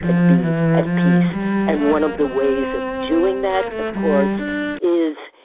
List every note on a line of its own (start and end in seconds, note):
0.02 0.42 F3
0.42 0.85 E3
0.85 1.29 F3
1.33 1.75 G3
1.75 1.97 A3
1.97 2.18 A#3
2.18 3.49 C4
3.49 3.71 A#3
3.71 3.93 A3
3.94 4.38 G3
4.38 4.79 D4